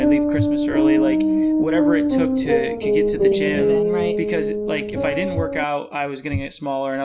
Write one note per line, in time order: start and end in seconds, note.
0.00 0.71 D4
0.73 1.77 D#4
1.77 2.10 D4
2.10 2.45 C4
2.47 2.81 A#3
2.81 3.16 G#3
3.18 3.53 G3
3.53 4.94 G#3
4.94 5.64 C#4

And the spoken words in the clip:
I leave Christmas early. Like Mhm. whatever it took to, to get to the To gym. in, right? Because like if I didn't work out, I was going to get smaller and I